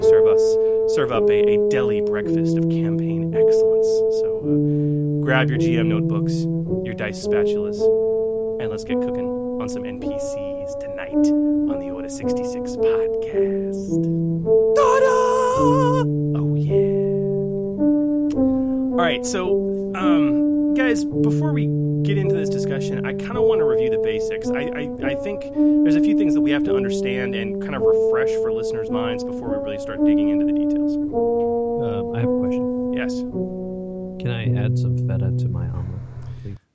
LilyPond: \new Staff \with { instrumentName = "tuba" } { \time 4/4 \tempo 4 = 54 a4 gis4 e4 a4 | d4 e4 fis8 gis8 a4 | b4 cis'4 d'8 cis'8 b8 a8 | g8 e8 a4 d4 g4 |
d'8 c'8 b8 g8 d'4 d4 | g4 a4 b8 cis'8 d'4 | g4 a4 b8 cis'8 d'4 | ais4 b4 fis4 b,4 | }